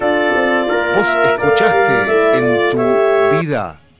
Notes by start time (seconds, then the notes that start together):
0.00 D4 F4 A4 D5
0.35 C4
0.68 A#3 A#4
1.05 E5
1.36 A3 A#4 D5 F5
1.72 G3
2.06 A3 E4 E5
2.40 F4 D5
2.75 G4 C#5 E5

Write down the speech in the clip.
¿Vos escuchaste en tu vida